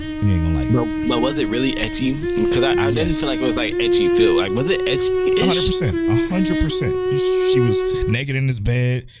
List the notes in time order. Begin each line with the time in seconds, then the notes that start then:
0.00 D#4
2.22 F4
2.96 D#4
3.71 F4
4.44 F#4
5.92 E4
6.32 D#4
6.68 F#4